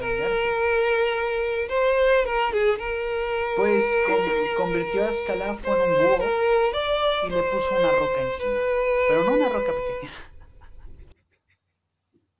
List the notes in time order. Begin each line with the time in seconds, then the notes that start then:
0.00 A#4
1.68 C5
2.25 A#4
2.52 G#4
2.78 A#4
5.63 C5
6.19 A#4
6.73 D5
7.30 C5
8.39 B4